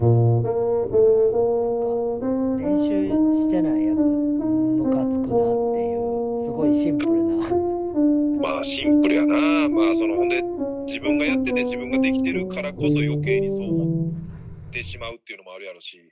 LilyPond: \new Staff \with { instrumentName = "tuba" } { \time 4/4 \tempo 4 = 136 ais,4 ais4 a4 ais4~ | ais4 c'4 d'4 dis'4~ | dis'4 d'4 dis'4 c'4 | ais2. d'4 |
e'4 f'4 d'4 cis'4 | d'2 e'4 f'4 | cis'4 d'8 c'8 b4 c'4 | fis4 d4 g4 e4 | }